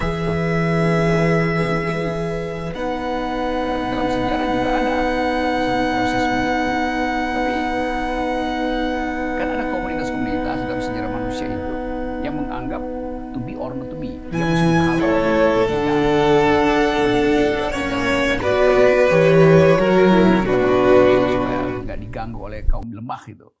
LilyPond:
<<
  \new Staff \with { instrumentName = "violin" } { \time 4/4 \tempo 4 = 88 e''1 | fis''1~ | fis''1~ | fis''1~ |
fis''1~ | fis''4 gis''4 cis''4 fis''4~ | fis''2. d''4 | cis''2 b'2 | }
  \new Staff \with { instrumentName = "violin" } { \time 4/4 b'1~ | b'1~ | b'1~ | b'1~ |
b'1~ | b'2 a'2~ | a'2 cis''4 b'4~ | b'4 ais'4 fis'2 | }
  \new Staff \with { instrumentName = "viola" } { \time 4/4 gis'1 | dis'1~ | dis'1~ | dis'1~ |
dis'1~ | dis'4 e'2 d'4~ | d'2 cis'4 fis'4 | g'4 fis'8 e'8 d'2 | }
  \new Staff \with { instrumentName = "cello" } { \time 4/4 e1 | b1~ | b1~ | b1~ |
b1~ | b4 e4 a4 d4~ | d4 d'4 ais4 b4 | e4 fis4 b,2 | }
>>